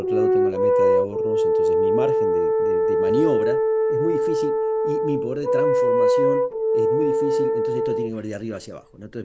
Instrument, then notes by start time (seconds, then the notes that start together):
horn
0.00 F#4
0.53 B4
1.11 A4
5.42 B4
6.51 A4